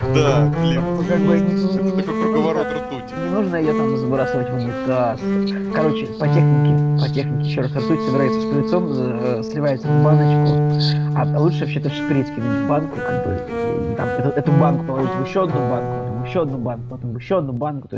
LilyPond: \new Staff \with { instrumentName = "double bass" } { \time 4/4 \tempo 4 = 116 c8 d8 e8 f8 g2 | a4 b4 c'4 a4 | b4 c'4 g4 a4 | d2. a4~ |
a2. d4~ | d2. d'4 | cis'4 b4 ais4 b4 | e4 fis4 b,2 | }